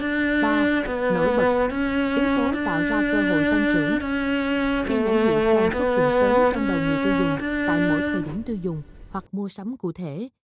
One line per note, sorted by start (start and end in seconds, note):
0.00 0.85 D4
0.86 1.70 B3
1.70 2.53 C#4
2.53 4.00 D4
4.00 4.85 C#4
4.87 5.72 A3
5.72 6.54 B3
6.54 7.39 C#4
7.39 8.24 D4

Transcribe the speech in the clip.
Ba, Nổi bật yếu tố tạo ra cơ hội tăng trưởng. Khi nhãn hiệu càng xuất hiện sớm trong đầu người tiêu dùng tại mỗi thời điểm tiêu dùng hoặc mua sắm cụ thể,